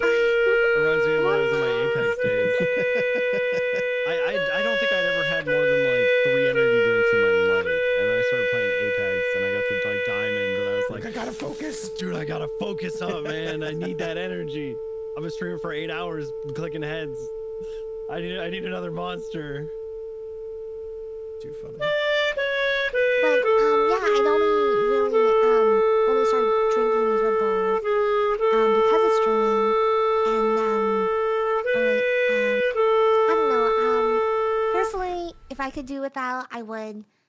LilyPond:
\new Staff \with { instrumentName = "clarinet" } { \time 4/4 \tempo 4 = 55 ais'2 b'2 | cis''4 b'4 ais'4 b'4~ | b'2 a'2~ | a'1~ |
a'1 | d''8 cis''8 b'8 a'8 gis'4 a'4~ | a'4. gis'8 a'2~ | a'4 b'4 a'2 | }